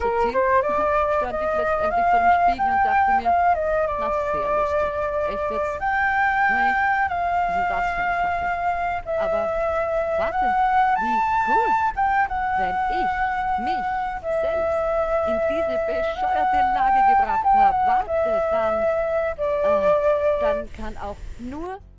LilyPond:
\new Staff \with { instrumentName = "flute" } { \time 4/4 \tempo 4 = 93 ais'8 c''8 d''4 dis''4 f''4 | g''4 f''8 dis''8 d''2~ | d''4 g''2 f''4~ | f''2 e''2 |
fis''4 a''4. g''8 fis''4~ | fis''2 e''2~ | e''4 fis''4 g''8. a''16 g''8 fis''8 | e''2 d''2 | }